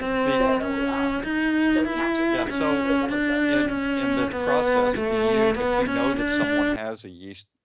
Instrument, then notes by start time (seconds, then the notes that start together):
cello
0.00 C4
0.61 C#4
1.23 D#4
1.85 E4
2.50 C#4
3.08 D4
3.69 C#4
4.32 B3
4.96 A3
5.54 B3
5.86 C#4
6.17 D4